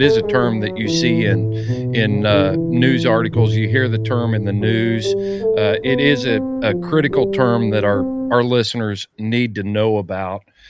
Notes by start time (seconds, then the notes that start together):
0.01 A3
0.22 G#3
0.41 F#3
0.84 E3
1.26 A2
1.67 B2
2.07 C#3
2.30 D3
2.49 E3
3.34 A2
4.60 F#3
5.02 G3
5.40 A3
5.85 B3
6.26 C4
6.67 F3
7.11 G3
7.92 C4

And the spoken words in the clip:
is a term that you see in in uh, news articles you hear the term in the news uh, it is a, a critical term that our our listeners need to know about